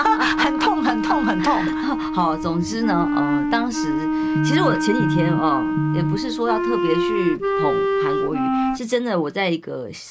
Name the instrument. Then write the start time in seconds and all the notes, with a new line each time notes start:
clarinet
0.00 D#4
2.77 D4
3.69 D#4
6.44 F4
7.39 G4
8.30 C4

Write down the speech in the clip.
很痛很痛很痛。好，总之呢，呃，当时其实我前几天哦，也不是说要特别去捧韩国瑜，是真的我在一个